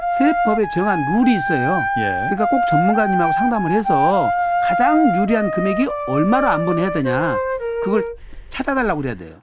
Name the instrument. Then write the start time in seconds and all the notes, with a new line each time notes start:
flute
0.00 F5
0.61 G#5
1.21 G5
2.37 F5
2.93 G5
3.52 G#5
3.84 G5
4.12 F5
5.26 D#5
5.86 D5
7.03 C5
7.59 A#4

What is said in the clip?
세법에 정한 룰이 있어요. 예. 그러니까 꼭 전문가님하고 상담을 해서 가장 유리한 금액이 얼마로 안분해야 되냐 그걸 찾아달라고 그래야 돼요.